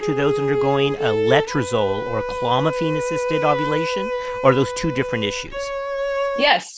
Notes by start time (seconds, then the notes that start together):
0.00 G#4
0.98 A4
1.47 B4
5.51 C#5